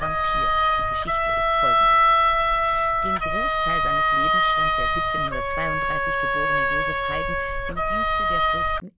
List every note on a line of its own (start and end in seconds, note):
0.00 1.06 D#5
1.06 3.20 E5
3.20 5.30 D#5
5.30 7.71 C#5
7.76 8.80 D#5